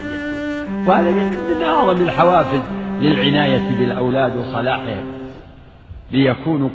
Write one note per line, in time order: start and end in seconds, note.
0.00 0.66 D4
0.66 1.33 G3
1.35 1.97 B3
1.97 2.64 C4
2.66 3.99 G3
4.00 5.33 C3